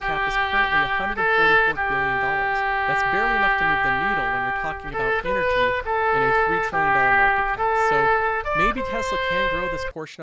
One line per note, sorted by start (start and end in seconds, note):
0.01 1.15 G4
1.15 1.74 A4
1.76 4.92 G4
4.92 5.22 A4
5.24 5.82 B4
5.85 6.71 A4
6.71 7.57 G4
7.57 8.44 A4
8.44 8.73 D5
8.76 9.91 C5